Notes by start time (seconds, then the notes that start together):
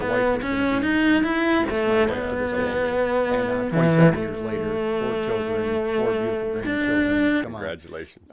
0.00 B3
0.42 C#4
0.82 D#4
1.23 E4
1.69 A3
2.08 B3
3.71 E3
4.15 A3
6.65 D4